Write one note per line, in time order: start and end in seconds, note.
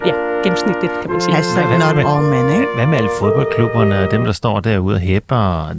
0.00 1.07 A#3
0.00 1.06 D4
0.00 1.07 F4
0.00 1.07 A#4
1.07 2.14 F3
1.07 3.23 F4
1.07 2.14 A4
1.07 2.13 C5
2.13 3.20 A#3
2.13 4.28 A#4
2.13 3.20 D5
3.20 3.74 A3
3.20 4.28 G4
3.20 4.28 D#5
3.75 4.28 G3